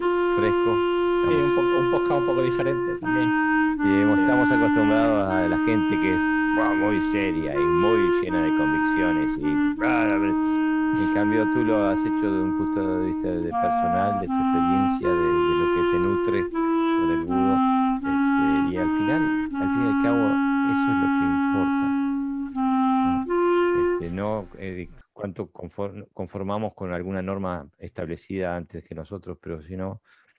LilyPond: \new Staff \with { instrumentName = "clarinet" } { \time 4/4 \tempo 4 = 80 f'1 | dis'4 d'2 dis'4~ | dis'2 f'4 dis'4~ | dis'8 d'8 dis'2.~ |
dis'2 ais4 c'4 | f'2 e'4 c'4 | cis'4 dis'4 cis'2~ | cis'2 c'4 f'4 | }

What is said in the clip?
fresco. sí, un, poco, un podcast un poco diferente también. Sí, eh, estamos acostumbrados a la gente que es muy seria y muy llena de convicciones y en cambio tú lo has hecho de un punto de vista de personal, de tu experiencia, de, lo que te nutre con el budo este, y al final, al fin y al cabo, eso es lo que importa. No, este, no eh, cuánto conformamos con alguna norma establecida antes que nosotros, pero sino